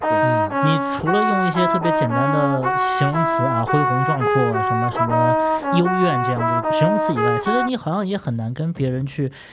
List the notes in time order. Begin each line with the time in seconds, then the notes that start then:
0.02 D#4
0.50 C#4
1.06 F#4
1.55 E4
1.83 D#4
2.09 C#4
2.63 F#4
3.13 E4
3.67 F#4
4.20 G#4
4.52 F#4
4.95 E4
5.10 D#4
5.62 C#4
5.84 F#4
6.38 E4
6.63 D#4
7.16 G#4
7.45 F#4